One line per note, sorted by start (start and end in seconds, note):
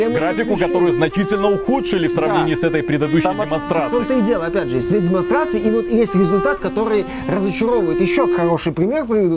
0.00 0.52 D#4
0.55 1.10 F4
1.11 1.65 G4
1.65 3.02 F4
3.02 3.29 D#4
3.29 4.39 D4
4.39 6.04 F4
6.06 6.59 G4
6.59 7.69 C4
7.72 8.54 F4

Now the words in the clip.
Графику, которую значительно ухудшили в сравнении Да. с этой предыдущей Там, а, В демонстрацией. том-то и дело, опять же, есть две демонстрации, и вот есть результат, который разочаровывает. Еще хороший пример приведу.